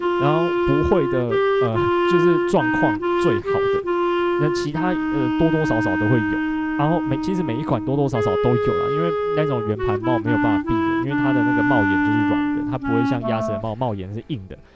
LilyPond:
\new Staff \with { instrumentName = "clarinet" } { \time 4/4 \tempo 4 = 141 f'2. g'4 | f'2 dis'4 f'4 | g'4 f'2 dis'4~ | dis'1~ |
dis'2. gis'4~ | gis'2. fis'8 e'8 | d'4 e'4 d'2~ | d'2 cis'4 a4 | }